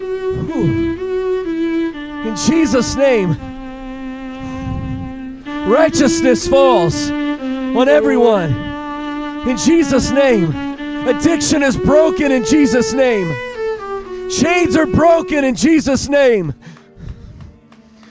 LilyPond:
\new Staff \with { instrumentName = "viola" } { \time 4/4 \tempo 4 = 124 fis'4 e'4 fis'4 e'4 | d'2. c'4~ | c'2.~ c'16 d'8.~ | d'16 e'4 f'4 d'4 c'8.~ |
c'16 a4 d'2~ d'8.~ | d'16 cis'8 d'8 e'8 cis'8 d'4. cis'16~ | cis'16 fis'4 a'4.~ a'16 b'4 | a'8 g'8 fis'2. | }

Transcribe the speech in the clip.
Whew. In Jesus' name, righteousness falls on everyone. In Jesus' name, addiction is broken in Jesus' name. Chains are broken in Jesus' name.